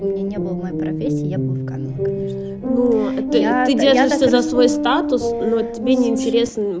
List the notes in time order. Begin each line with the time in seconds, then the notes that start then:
0.00 G3
0.36 F3
0.69 D#3
1.01 D3
1.34 C3
1.97 G3
2.63 C4
3.28 D4
3.88 D#4
4.54 D4
5.20 A#3
5.82 C4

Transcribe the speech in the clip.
меня не было моей профессии, я бы вебкамила, конечно. Ну, ты, Я- ты я держишься так за свой статус, но тебе не интересен